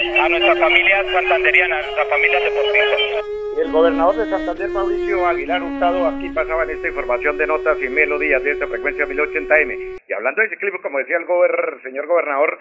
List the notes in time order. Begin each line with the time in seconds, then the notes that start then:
0.00 F4
0.92 F#4
1.81 G#4
3.63 C#4
4.08 D#4
4.57 F4
5.45 C#4
6.36 F#4